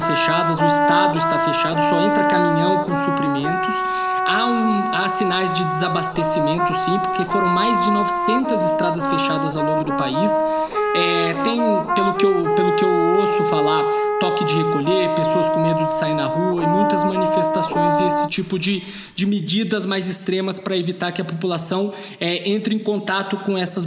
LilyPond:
\new Staff \with { instrumentName = "trombone" } { \time 4/4 \tempo 4 = 105 e'4 d'4 e'4 d'4~ | d'4 cis'4 fis'2~ | fis'2~ fis'8. dis'8. f'16 fis'16~ | fis'8. f'2 dis'4 cis'16~ |
cis'8. dis'8 cis'8 dis'4 gis'4 cis'16~ | cis'16 dis'8 f'8 g'8 gis'2~ gis'16~ | gis'2 dis'2~ | dis'4 d'4 dis'4 d'4 | }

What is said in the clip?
fechadas, o estado está fechado, só entra caminhão com suprimentos. Há, um, há sinais de desabastecimento, sim, porque foram mais de 900 estradas fechadas ao longo do país. É, tem, pelo que, eu, pelo que eu ouço falar, toque de recolher, pessoas com medo de sair na rua e muitas manifestações e esse tipo de, de medidas mais extremas para evitar que a população é, entre em contato com essas